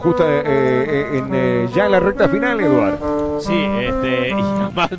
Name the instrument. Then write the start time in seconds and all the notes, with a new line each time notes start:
bassoon
0.00 B3
0.43 A3
0.85 G#3
1.28 F#3
1.70 B3
2.14 C#4
2.59 D4
2.99 D3
3.44 G3
3.83 C4
4.29 G3